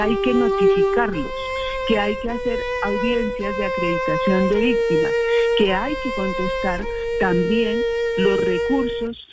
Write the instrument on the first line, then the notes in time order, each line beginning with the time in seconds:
viola
0.00 G4
1.13 C5
2.28 B4
3.40 C5
4.53 A#4
5.66 C5
6.82 A#4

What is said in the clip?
hay que notificarlos, que hay que hacer audiencias de acreditación de víctimas, que hay que contestar también los recursos